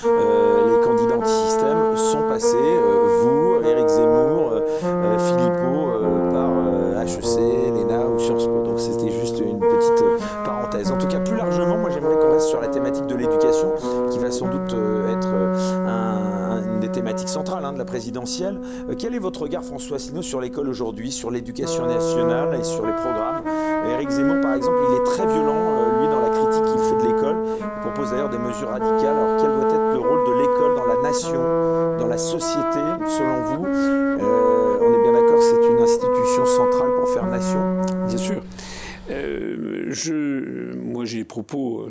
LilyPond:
\new Staff \with { instrumentName = "bassoon" } { \time 4/4 \tempo 4 = 50 ais4 a4 ais4 dis4 | f4 f,4 ais,2 | ais8 gis8 fis8 f8 dis8 cis8 dis8 b,8 | fis2. b4~ |
b2 e4 e'8 dis'8 | cis'8 b8 a2 gis4 | a4 b4 e4 e'8 dis'8 | cis'8 b8 ais4 b4 fis4 | }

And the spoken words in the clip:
euh, les candidats anti-système sont passés, euh, vous, Éric Zemmour, Philippot, par HEC, l'ENA ou Sciences Po. Donc c'était juste une petite parenthèse. En tout cas, plus largement, moi j'aimerais qu'on reste sur la thématique de l'éducation, qui va sans doute être un, une des thématiques centrales hein, de la présidentielle. quel est votre regard, François Asselineau, sur l'école aujourd'hui, sur l'éducation nationale et sur les programmes Éric Zemmour, par exemple, il est très violent, euh, lui, dans la critique qu'il fait de l'école. Il propose d'ailleurs des mesures radicales. Alors, quel doit être le rôle de l'école dans la nation, dans la société, selon vous euh, on est bien d'accord, c'est une institution centrale pour faire nation Bien sûr. Euh, je, moi, j'ai des propos.